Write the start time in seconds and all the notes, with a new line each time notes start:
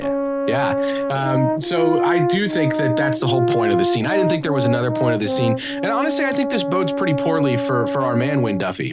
0.00 C#4
1.20 D#4
1.61 F4
2.41 D#4
3.19 F4
3.99 D#4
4.40 C#4
4.80 D#4
5.20 C4
5.61 C#4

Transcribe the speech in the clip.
Yeah. Um, so I do think that that's the whole point of the scene. I didn't think there was another point of the scene. And honestly, I think this bodes pretty poorly for, for our man, Wynn Duffy,